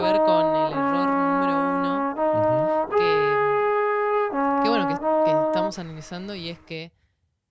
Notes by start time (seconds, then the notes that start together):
0.00 D#4
0.73 C#4
2.16 D#4
2.91 G#4
4.31 C#4
5.01 D#4